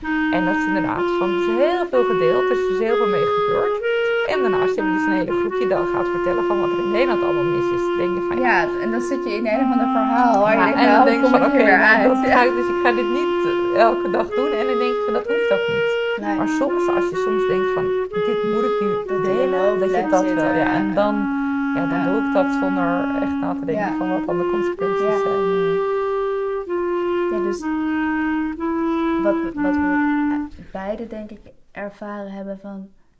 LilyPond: \new Staff \with { instrumentName = "clarinet" } { \time 4/4 \tempo 4 = 63 dis'4 f'4 fis'4 gis'4 | ais'8 fis'8 dis'8 f'16 fis'16 f'2~ | f'2 c'4 cis'4~ | cis'8 c'8 f'2 gis'4 |
ais'4 dis'8 f'8 fis'4 gis'4 | fis'4 dis'4 cis'2~ | cis'4 dis'8 f'8 g'2 | f'4 dis'4 e'4 d'4 | }